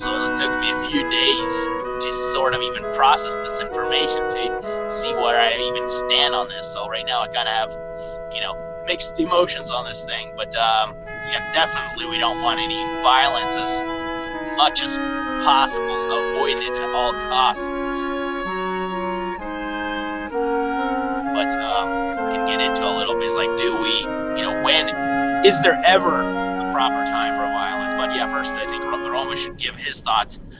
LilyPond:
<<
  \new Staff \with { instrumentName = "flute" } { \time 4/4 \tempo 4 = 65 b'4. cis''8 dis''4 e''4 | fis''4 e''4 dis''4 e''4~ | e''1~ | e''4 gis''4. fis''8 gis''4~ |
gis''1 | ais''4 gis''4 fis''4 f''4~ | f''4 cis''4 dis''4 f''4 | dis''8 f''16 fis''16 f''4 dis''8 cis''4. | }
  \new Staff \with { instrumentName = "oboe" } { \time 4/4 fis'4 gis'8 ais'8 b'2~ | b'1~ | b'1 | gis'4 b'2. |
dis''4 cis''4 dis''4 cis''4~ | cis''4 c''4 ais'4 gis'8 ais'8 | c''4 ais'4. gis'4. | ais'4 gis'2. | }
  \new Staff \with { instrumentName = "clarinet" } { \time 4/4 dis'4 e'4 fis'4 gis'4 | fis'4 gis'4 fis'4 gis'4~ | gis'1~ | gis'4 e'2. |
dis'4 fis'2 f'4 | fis'8 f'8 dis'4 cis'2 | c'4 f'4 dis'4 cis'8 c'8 | cis'2 c'4 f'4 | }
  \new Staff \with { instrumentName = "bassoon" } { \time 4/4 b,4 b2 gis4 | dis4 gis8 ais8 b4 e4~ | e1~ | e2 e'4. dis'8 |
cis'8 c'8 ais4 b8 gis8 cis'4 | fis4 gis4 ais8 c'8 cis'4 | a4 ais4 c'4 cis'4 | fis4 gis2 cis4 | }
>>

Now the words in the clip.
So it took me a few days to sort of even process this information to see where I even stand on this. So right now I kind of have, you know, mixed emotions on this thing. But um, yeah, definitely we don't want any violence as much as possible Avoid it at all costs. But um, can get into a little bit is like, do we, you know, when is there ever proper time for violence? But yeah, first I think Roma should give his thoughts